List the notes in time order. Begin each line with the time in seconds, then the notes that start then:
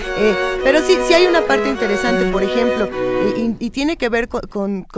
0.00 A#3 F#4 C#5 F#5
0.59 B3 B4 D#5
1.16 A#3 G#4
1.48 G#3 E5
1.73 A#3 F#4 C#5 F#5
2.07 F#3
2.31 B3 B4 D#5
2.89 B2 D#4 F#4 B4